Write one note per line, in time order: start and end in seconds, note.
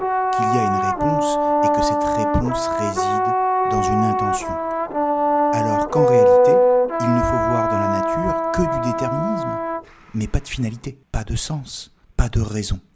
0.00 0.96 F#4
0.96 2.44 D4
2.47 2.95 E4
2.95 4.40 F#4
4.40 4.90 E4
4.90 5.89 D4
5.91 6.89 B3
6.89 9.84 E4